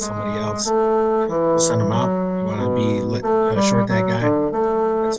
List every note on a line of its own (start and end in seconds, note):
0.00 0.64 G#3
0.64 1.28 A3
1.28 1.92 E3
1.92 2.56 F#3
2.56 3.20 B2
3.22 3.54 A3
3.54 3.87 G3
3.88 4.20 F#3
4.20 4.51 D3
4.51 5.16 A3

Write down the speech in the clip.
somebody else, you know, we'll send him out. You want to be uh, short that guy. That's